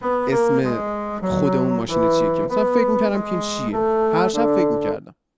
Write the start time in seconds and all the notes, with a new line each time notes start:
0.01 B3
0.30 A#3
0.63 G#3
1.21 F#3
1.88 E3
2.48 B3
3.12 G#3
3.71 A3
4.32 D3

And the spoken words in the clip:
اسم خود اون ماشین چیه که. مثلا فکر می‌کردم که این چیه. هر شب فکر می‌کردم.